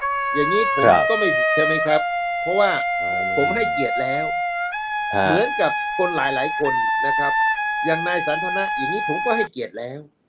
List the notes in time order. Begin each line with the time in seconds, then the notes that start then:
0.00 C#5
0.91 D#5
1.89 F5
4.71 G#5
6.64 A5
7.55 G#5